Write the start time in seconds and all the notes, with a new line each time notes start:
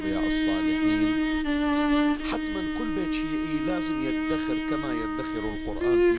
0.00 D#4
1.44 D4
2.19 D#4
5.80 F4